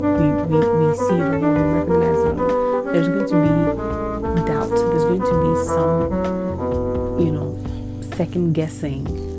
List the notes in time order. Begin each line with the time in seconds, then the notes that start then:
0.00 D4
0.50 A#3
0.97 B3
1.16 C#4
1.39 D4
1.87 A#3
2.36 B3
2.83 C#4
3.29 D4
3.76 G#3
4.21 A3
4.69 A#3
5.18 B3
5.66 E3
6.09 F#3
6.57 B2